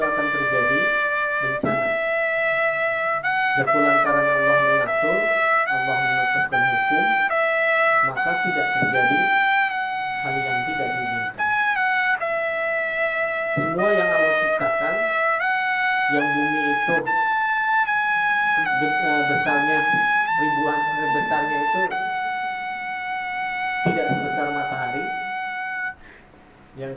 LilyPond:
\new Staff \with { instrumentName = "trumpet" } { \time 4/4 \tempo 4 = 74 d''2 e''2 | fis''8 e''8 d''4 e''4 fis''4 | g''4 e''4 fis''4 g''4 | fis''2 gis''8 fis''8 e''4~ |
e''4 dis''4 e''4 fis''4 | gis''4 a''4 gis''4 fis''4 | gis''4 a''2 fis''4~ | fis''1 | }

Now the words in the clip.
akan terjadi bencana. Dakulantaran Allah mengatur, Allah menetapkan hukum, maka tidak terjadi hal yang tidak diinginkan. Semua yang Allah ciptakan, yang bumi itu e, besarnya ribuan e, besarnya itu tidak sebesar matahari, yang